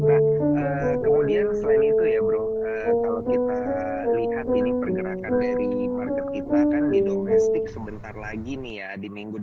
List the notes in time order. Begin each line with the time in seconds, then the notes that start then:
0.00 A3
0.39 D4
0.60 C#4
0.81 B3
1.02 A3
1.23 G#3
1.63 A3
2.84 A#3
3.25 B3
3.64 C#4
4.04 A#3
4.47 B3
4.86 F#3
5.28 B3
6.06 C#4
6.49 D4
6.89 G3
7.28 A3